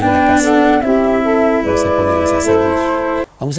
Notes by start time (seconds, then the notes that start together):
0.00 B3 D4 B4 G5
0.40 A4 F#5
0.81 C4 E4 G4 E5
1.22 A4
1.61 G#3 B4 D5
2.42 A3 A4 C5